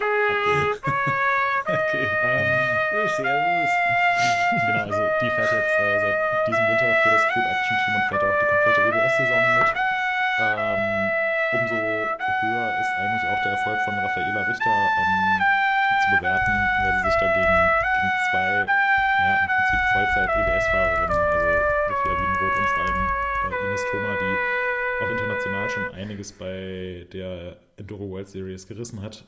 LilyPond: \new Staff \with { instrumentName = "trumpet" } { \time 4/4 \tempo 4 = 74 gis'4 cis''4 dis''2 | f''2 dis''2 | e''4 fis''4 d''4 e''4 | fis''4 e''2 fis''4~ |
fis''2 a''4 g''4 | fis''4 e''4 fis''4 g''4 | fis''4 e''4 d''4 cis''4~ | cis''4 b'2. | }